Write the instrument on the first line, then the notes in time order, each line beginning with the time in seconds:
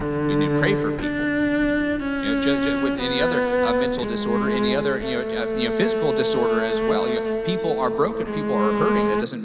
cello
0.00 D3
1.00 D4
2.00 C#4
2.98 B3
4.01 G#3
5.00 A3
8.25 G#3